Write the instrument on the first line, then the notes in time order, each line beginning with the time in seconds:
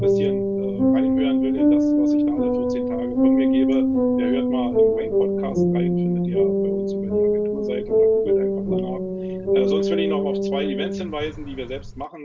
tuba
0.00 G3
0.78 C4
1.57 D4
2.36 B3
3.15 C4
3.94 B3
4.73 A3
5.10 G3
5.54 F3
6.32 G3
7.09 G#3
7.89 A3
8.25 G3
8.68 F#3
9.45 G3